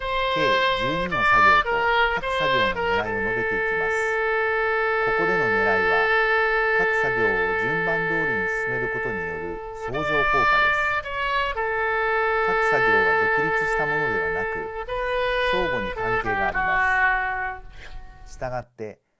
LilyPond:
\new Staff \with { instrumentName = "oboe" } { \time 4/4 \tempo 4 = 109 c''2 d''4 ais'4 | c''4 ais'8 a'2~ a'8~ | a'1~ | a'1~ |
a'2 d''2 | cis''4 a'2.~ | a'2. b'4~ | b'4 a'8 g'8 fis'2 | }